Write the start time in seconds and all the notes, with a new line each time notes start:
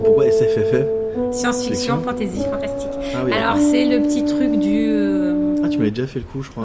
0.00 A3
1.14 B3
2.36 C#4
3.51 D4